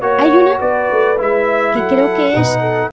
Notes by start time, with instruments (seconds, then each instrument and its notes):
0.00 tuba A#3, trombone F#4, trumpet C#5, horn C#5
0.59 tuba B3, horn B4, trumpet D5
0.91 tuba A3
1.17 tuba G#3, trombone E4, trumpet E5
1.75 tuba F#3, horn A4, trumpet F#5
2.35 tuba B2, trombone D#4, horn B4
2.60 horn A4